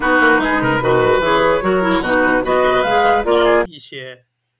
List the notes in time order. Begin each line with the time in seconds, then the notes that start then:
0.00 B3 D#4 F#4 B4
0.20 A#3
0.38 G#3 G#4
0.62 A#4
0.81 D#3 F#4 B4
1.19 E3 G#4 C#5
1.61 F#3 F#4 A#4
1.82 E4
2.01 B2 D#4 F#4 B4
2.43 B3 F#4 B4 D#5
2.82 G#3 G#4 F5
3.23 A#3 F4 A#4 D5
3.44 G#4